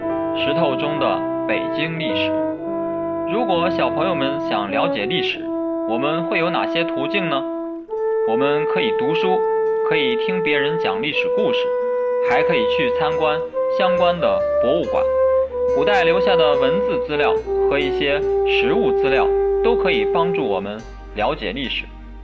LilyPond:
\new Staff \with { instrumentName = "horn" } { \time 4/4 \tempo 4 = 93 e'2. dis'4 | e'2.~ e'16 cis'8 fis'16~ | fis'16 e'2.~ e'8.~ | e'16 a'2.~ a'8.~ |
a'4~ a'16 b'2~ b'8.~ | b'4 c''4 d''4 c''4 | b'2~ b'8 a'8 g'8 fis'8 | g'1 | }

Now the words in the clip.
石头中的北京历史。如果小朋友们想了解历史，我们会有哪些途径呢？我们可以读书，可以听别人讲历史故事，还可以去参观相关的博物馆。古代留下的文字资料和一些实物资料都可以帮助我们了解历史。